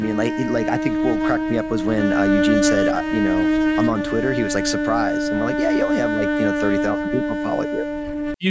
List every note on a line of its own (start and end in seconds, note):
0.00 1.97 D#4
1.97 2.94 D4
2.94 3.93 D#4
3.94 8.34 D4